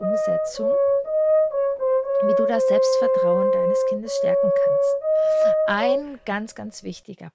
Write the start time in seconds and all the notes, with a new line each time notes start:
0.00 D#5
0.54 C#5
1.04 D#5
1.51 C#5
1.79 C5
2.03 C#5
2.51 C5
4.04 C#5
5.01 D#5
5.77 C#5